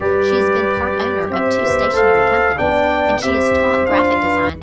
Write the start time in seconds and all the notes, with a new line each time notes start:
0.00 G3 G4 B4 D5
1.29 C4 C5 E5
1.63 B3
1.92 A3 A4 F5
2.57 B3 D4 D5 G5
3.22 C4 G4 C5 E5
3.86 D4 F4 F5
4.21 B4